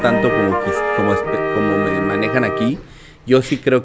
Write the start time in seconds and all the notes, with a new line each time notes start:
0.00 G3 D#4 A#4 D#5
0.27 D#3 G4
0.48 A#3 F4 D5
0.63 G4
0.74 G#4
1.24 D#3 G4 D#5